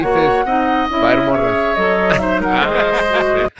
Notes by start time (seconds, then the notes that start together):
0.00 A#3 F#4 C#5 F#5
0.44 C4 D#4 D#5
0.88 C#4 E4 E5
1.33 G#4 C#5
1.75 F#3 A4 D#5
2.17 D#4 C5 E5
2.40 A#4 F#5
2.60 G#3 G#4 C5 D#5
3.09 F#4